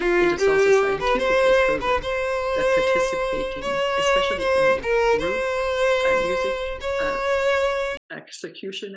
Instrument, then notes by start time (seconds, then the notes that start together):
violin
0.00 F4
0.38 G4
1.00 B4
1.18 C5
1.80 B4
2.02 C5
3.61 C#5
4.39 C5
4.82 A#4
5.18 C5
6.80 C#5